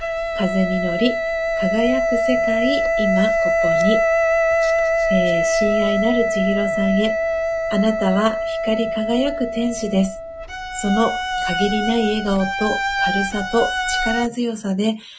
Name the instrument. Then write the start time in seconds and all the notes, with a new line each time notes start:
violin
0.00 E5
10.47 F#5
12.38 G5
13.31 F#5